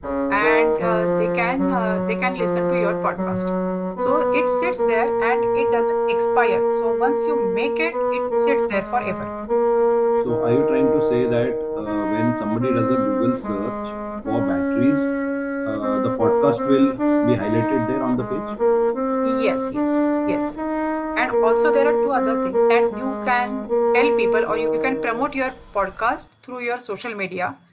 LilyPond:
\new Staff \with { instrumentName = "bassoon" } { \time 4/4 \tempo 4 = 76 cis8 dis8 f4 fis4 f4 | fis4 b4 ais2~ | ais2 b8 ais8 gis4 | ais4 dis2 dis'4 |
c'4 gis4 cis'2 | c'8 ais8 c'8 d'8 dis'4 gis8 ais8 | c'4 d'4 dis'4 ais4 | c'8 ais8 gis4 ais4 dis4 | }